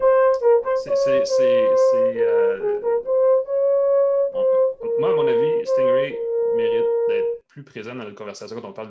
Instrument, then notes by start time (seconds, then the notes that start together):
horn
0.00 C5
0.41 A#4
0.63 C5
0.87 C#5
1.28 C5
2.15 A#4
2.60 G#4
2.82 A#4
3.05 C5
3.45 C#5
4.32 C5
4.80 A#4
5.65 C5
6.10 A#4